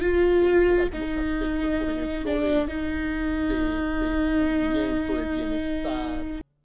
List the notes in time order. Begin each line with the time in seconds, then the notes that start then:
0.00 F4
0.93 D#4
2.25 D4
2.68 D#4